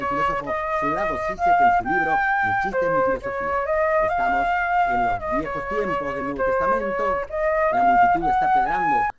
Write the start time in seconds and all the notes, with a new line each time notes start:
0.00 C#5
0.45 D#5
1.37 F5
1.84 G5
2.72 C5
3.21 C#5
3.65 D#5
4.08 F5
5.19 D#5
5.43 C#5
6.37 C5
6.79 C#5
7.29 D#5
7.72 F5
8.20 F#5
8.65 G#5